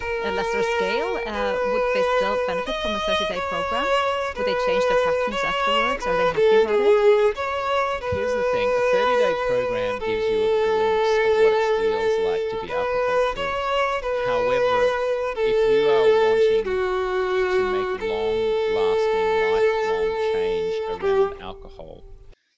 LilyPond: \new Staff \with { instrumentName = "violin" } { \time 4/4 \tempo 4 = 90 ais'2 b'2 | dis''4 cis''4. b'4. | cis''4 b'8 a'8 gis'4 cis''4 | b'2. a'4~ |
a'2. b'4 | cis''4 b'2 a'4~ | a'4 fis'2 a'4~ | a'2.~ a'8 g'8 | }